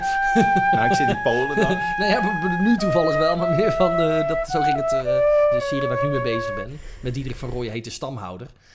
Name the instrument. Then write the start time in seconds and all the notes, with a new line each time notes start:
flute
0.00 G5
1.12 G#5
2.78 D#5
3.35 E5
4.47 F#5
4.74 E5
5.04 D5
5.59 C#5